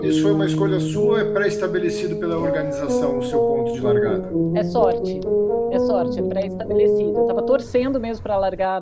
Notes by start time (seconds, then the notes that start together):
0.00 D#3
0.94 G#3
2.40 C#4
2.87 B3
3.31 A#3
3.82 G#3
4.07 F#3
4.31 E3
4.52 F3
4.78 A#3
5.00 F#3
5.24 G#3
5.48 A#3
5.71 B3
6.17 F#3
6.68 G#3
7.14 A#3